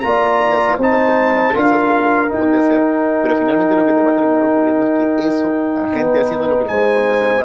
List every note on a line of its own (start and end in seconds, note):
0.00 0.77 A#3
0.00 0.79 F4
0.00 0.78 D5
0.00 0.76 A#5
0.77 1.53 C4
0.77 1.54 D#4
0.77 1.54 C5
0.77 1.58 A5
1.54 2.31 D4
1.54 2.28 F4
1.54 5.91 A#4
1.54 2.32 F5
2.28 7.41 D#4
2.28 5.94 D#4
2.28 6.67 G5
5.92 6.69 B3
5.92 6.68 B4
6.67 7.42 G#3
6.67 7.42 C5
6.67 7.42 G#5